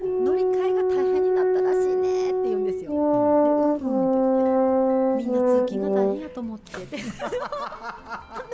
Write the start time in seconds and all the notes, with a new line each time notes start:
0.00 F#4
2.86 D4
3.81 C4
5.23 B3
5.71 G3